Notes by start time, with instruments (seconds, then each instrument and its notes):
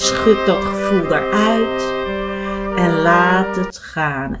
0.00 bassoon C4, clarinet G4, oboe C5, flute D#5
0.50 bassoon G3, flute D5
0.77 oboe B4
1.02 bassoon C4, oboe C5, flute D#5
1.57 bassoon C3
2.04 bassoon G3, flute D5
2.70 oboe A#4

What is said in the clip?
Schud dat gevoel eruit. En laat het gaan.